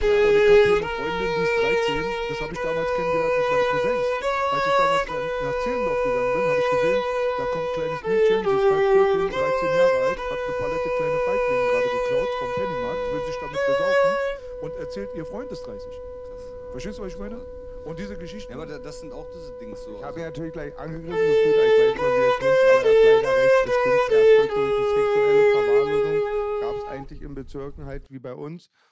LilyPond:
\new Staff \with { instrumentName = "violin" } { \time 4/4 \tempo 4 = 71 gis'4 ais'2 b'4~ | b'4 cis''4 b'2~ | b'4. a'8 g'4 c''4 | b'1 |
cis''4 b'2.~ | b'1~ | b'4 a'4 b'8 c''8 a'8 c''8 | b'8 a'8 gis'2. | }